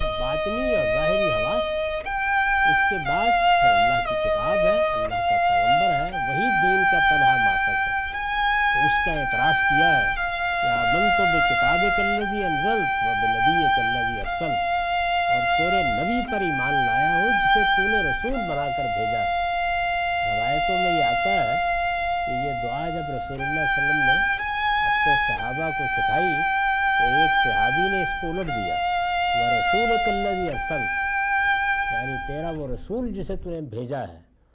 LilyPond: \new Staff \with { instrumentName = "violin" } { \time 4/4 \tempo 4 = 59 dis''2 g''4 f''4 | dis''4 f''4 g''2 | gis''4 g''4 f''2 | g''2 f''2 |
g''2 f''2~ | f''2. g''4 | gis''4 g''2. | f''2 g''2 | }